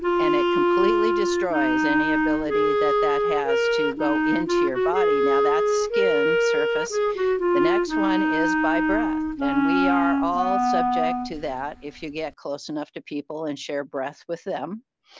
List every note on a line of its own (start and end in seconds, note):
0.00 1.48 F4
1.49 2.47 D#4
2.47 3.44 G#4
3.44 3.93 A#4
3.96 4.45 D#4
4.45 4.69 F4
4.72 4.92 F#4
4.92 5.90 G#4
5.90 6.88 A#4
6.90 7.14 G#4
7.15 7.38 F#4
7.38 7.86 F4
7.86 9.34 D#4
9.37 10.32 C#4
10.32 11.30 B3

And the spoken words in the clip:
and it completely destroys any ability that that has to go into your body. Now, that's skin surface. The next one is by breath, and we are all subject to that if you get close enough to people and share breath with them.